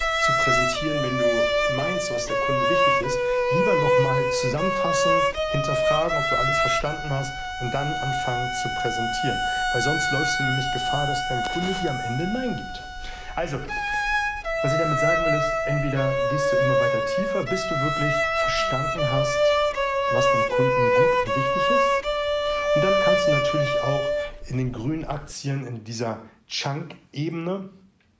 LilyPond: \new Staff \with { instrumentName = "violin" } { \time 4/4 \tempo 4 = 79 e''4 d''2 cis''4 | b'2 cis''4 dis''4 | e''4 fis''2.~ | fis''1~ |
fis''2 gis''4 e''4~ | e''4 cis''2 e''4~ | e''4 d''4 cis''4 b'4 | cis''4 d''2. | }